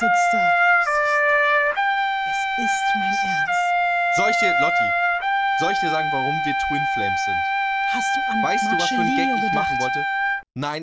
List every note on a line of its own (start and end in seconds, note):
0.00 0.85 F5
0.85 1.72 D5
1.75 3.47 G5
3.47 5.21 F5
5.21 10.43 G5